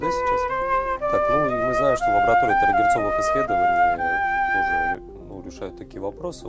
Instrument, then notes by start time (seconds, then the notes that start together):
flute
0.00 B4
0.48 C5
1.00 D5
1.49 D#5
1.99 F5
2.48 G5
2.73 F5
2.97 D#5
3.47 F5
3.97 G5